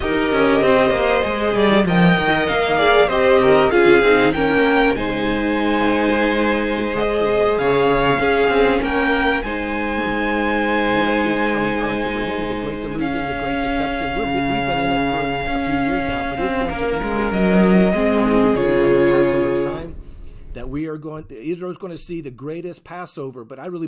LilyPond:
<<
  \new Staff \with { instrumentName = "violin" } { \time 4/4 \tempo 4 = 97 dis''2. g''4 | f''4 dis''4 f''4 g''4 | gis''2.~ gis''16 dis''8.~ | dis''16 f''2 g''4 gis''8.~ |
gis''1~ | gis''4 f''2.~ | f''1 | dis''2 cis''2 | }
  \new Staff \with { instrumentName = "violin" } { \time 4/4 ais'4 c''4. d''8 dis''4~ | dis''8 d''8 c''8 ais'8 gis'4 ais'4 | c''1~ | c''16 cis''4 gis'4 ais'4 c''8.~ |
c''1~ | c''4 gis'2.~ | gis'2. ais'4~ | ais'4 gis'2. | }
  \new Staff \with { instrumentName = "viola" } { \time 4/4 g'2 gis'4 ais'4~ | ais'8 gis'8 g'4 f'8 dis'8 cis'4 | dis'2.~ dis'16 gis'8.~ | gis'4~ gis'16 cis'2 dis'8.~ |
dis'1~ | dis'4 cis'2.~ | cis'1~ | cis'4 c'4 f'2 | }
  \new Staff \with { instrumentName = "cello" } { \time 4/4 dis'8 cis'8 c'8 ais8 gis8 g8 f8 dis8 | ais4 c'4 cis'8 c'8 ais4 | gis1~ | gis16 cis4 cis'8 c'8 ais4 gis8.~ |
gis1~ | gis4 cis'2 cis4~ | cis4 cis'4. c'8 ais8 gis8 | fis4 gis4 cis2 | }
>>